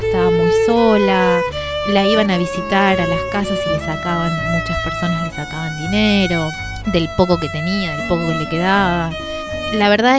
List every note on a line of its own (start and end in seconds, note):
0.00 0.75 A4
0.75 1.51 B4
1.52 2.28 D5
2.28 3.42 C#5
3.42 3.80 D5
3.80 5.31 E5
5.31 6.83 F#5
6.84 9.10 E5
9.10 9.86 D#5